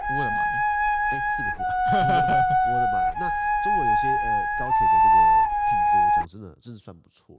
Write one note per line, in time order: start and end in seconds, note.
0.00 1.56 G#5
1.56 3.12 F#5
3.13 4.68 G#5
4.68 5.45 A5
5.45 6.23 G#5